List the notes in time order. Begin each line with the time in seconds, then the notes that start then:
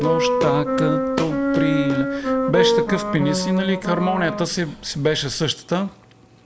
0.00 B3
0.64 C4
1.28 C#4
2.23 C4
2.52 A#3
2.86 G#3
3.17 F#3
3.82 G#3